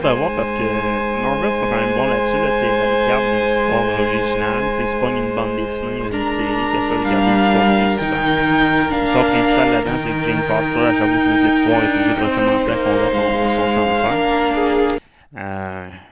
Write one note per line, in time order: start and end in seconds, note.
0.00 7.03 G#3
0.00 6.09 D#4
0.00 6.10 C5
0.00 6.11 G#5
6.11 7.98 D4
6.11 12.20 A#4
6.11 7.04 A#5
7.03 7.97 G3
7.03 7.97 F5
7.97 8.92 D#3
7.97 8.89 D#4
7.97 8.90 G5
8.89 9.86 A#3
8.89 9.83 D4
8.89 9.84 F5
9.85 10.78 D#3
9.85 14.06 D#4
9.85 13.12 G5
10.78 11.71 D#4
11.71 12.17 D4
12.19 12.66 C4
12.19 14.07 C5
12.69 13.11 A#3
13.11 14.05 G#3
13.11 14.98 F5
14.07 14.98 A#3
14.07 14.98 D4
14.07 14.54 A#4
14.54 14.98 G#4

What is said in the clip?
de voir parce que Marvel sont quand même bons là-dessus. Là, ils gardent les histoires originales. Ils se pognent une bande dessinée ou une série, puis essaient de garder l'histoire principale. L'histoire principale là-dedans, c'est que Jane Foster, à chaque fois a ses pouvoirs, est obligée de recommencer à combattre son, cancer. Euh,